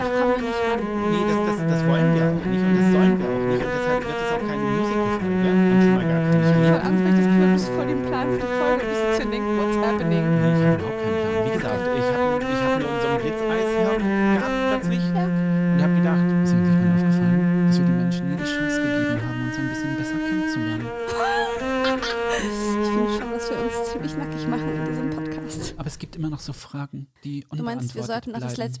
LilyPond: \new Staff \with { instrumentName = "cello" } { \time 4/4 \tempo 4 = 75 b8 ais8 gis4 e4 fis4 | b,8 b8 ais8 gis4 fis4 e8~ | e8 fis4 b,4 b8 a8 gis8~ | gis8 e4 a4 b4 c'8 |
ais8 a4 g8 c'8 f4.~ | f2. d'4 | dis'2 ais4 c'8 ais8 | gis4 ais4 dis2 | }